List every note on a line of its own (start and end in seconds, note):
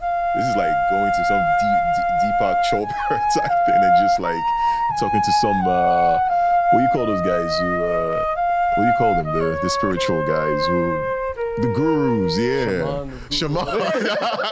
0.00 2.79 F5
2.80 3.48 G#5
3.48 4.18 F5
4.22 4.90 A#5
4.90 5.60 G#5
5.60 6.29 F#5
6.29 6.96 F5
6.96 8.35 D#5
8.35 9.23 F5
9.23 9.40 D#5
9.40 9.92 C#5
9.95 11.35 C5
11.35 12.75 A#4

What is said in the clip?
this is like going to some deep, deep Deepak Chopra type thing and just like talking to some uh what do you call those guys who uh what do you call them? The the spiritual guys who the gurus, yeah. Shaman Shaman.